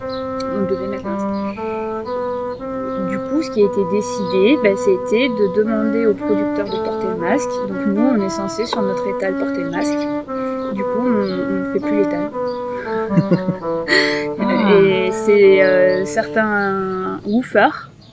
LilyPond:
\new Staff \with { instrumentName = "bassoon" } { \time 4/4 \tempo 4 = 117 c'2 g4 a4 | b4 c'2 b4~ | b2. cis'4 | d'4 a4 b4 cis'8 d'8 |
e'4 b4 cis'4 d'4 | c'4 b4 cis'4 d'4 | b4 a8 g8 fis8 e8 d4 | g4 a4 d2 | }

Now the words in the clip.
on devait mettre le masque. Du coup, ce qui a été décidé, bah, c'était de demander aux producteurs de porter le masque. Donc nous, on est censé sur notre étal porter le masque. Du coup, on ne fait plus l'étal. Ah. Et c'est certains woofers,